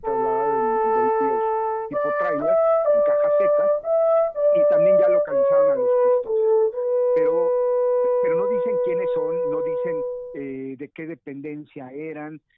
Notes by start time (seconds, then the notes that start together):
0.03 A4
1.92 D5
2.41 E5
2.85 D5
3.83 E5
4.34 D5
5.28 C#5
5.75 B4
6.26 A4
6.73 B4